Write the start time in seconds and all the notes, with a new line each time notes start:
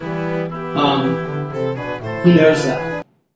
0.00 E3 G3 B3 E4
0.49 B3 E4 G4
0.76 F3
1.00 E3
1.27 D3
1.52 C3 C4 A4
1.75 B2 D4 G#4 B4
1.99 A2 E4 A4 C5
2.27 C3
2.52 D3 F4 B4
2.75 E3 E4 G#4
2.90 D4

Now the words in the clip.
that. Um, he knows that.